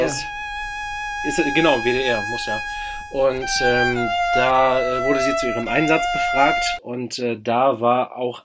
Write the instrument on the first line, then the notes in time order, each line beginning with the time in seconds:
violin
0.00 G#5
3.41 G5
3.95 F5
4.54 E5
5.65 F5